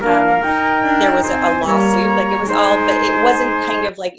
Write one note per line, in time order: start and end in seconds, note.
0.00 0.42 A#3
0.00 0.40 D4
0.00 1.23 A#4
0.00 0.42 F5
0.40 1.62 D#4
0.40 0.83 D#4
0.40 1.23 G5
0.83 1.24 D4
1.23 1.63 C4
1.23 1.64 C5
1.23 1.64 G#5
1.62 2.45 G3
1.62 2.45 A#3
1.62 2.48 C#5
1.62 2.49 A#5
2.45 3.89 G#3
2.45 3.88 D#4
2.45 3.89 C5
2.45 3.89 G#5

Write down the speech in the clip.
Um, there was a, a lawsuit like it was all but it wasn't kind of like